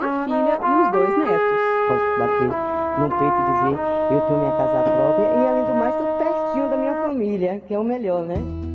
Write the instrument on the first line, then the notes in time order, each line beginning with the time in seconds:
trombone
0.00 C#4
0.29 D#4
0.62 F4
0.93 G4
1.25 G#4
2.49 E4
3.10 F4
3.73 D#4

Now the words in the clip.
a filha e os dois netos. Posso bater no peito e dizer eu tenho minha casa própria e além do mais estou pertinho da minha família, que é o melhor, né?